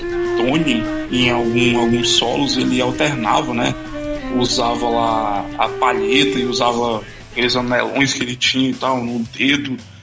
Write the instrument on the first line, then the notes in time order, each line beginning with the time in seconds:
viola
0.00 F4
0.51 D#4
1.09 F4
2.23 D#4
3.92 D4
4.20 C4
4.49 D4
5.62 G4